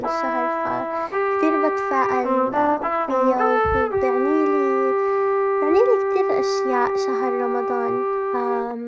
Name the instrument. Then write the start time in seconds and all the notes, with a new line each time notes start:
trombone
0.04 E4
1.11 G4
2.24 C4
2.52 D4
2.82 E4
3.08 C4
3.38 A4
3.91 G4